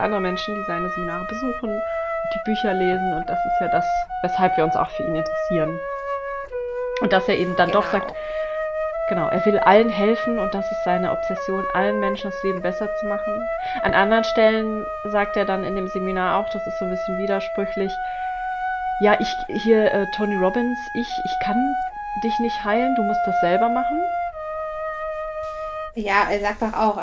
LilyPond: \new Staff \with { instrumentName = "flute" } { \time 4/4 \tempo 4 = 74 dis''2 e''4 fis''4 | f''4 fis''4 dis''4 cis''4 | b'4 cis''4 dis''4 e''4 | dis''4 e''4 cis''8 c''8 cis''8 dis''8~ |
dis''8 e''16 fis''16 e''4 dis''2 | e''2 fis''2 | gis''2 fis''4 gis''4 | f''2 dis''2 | }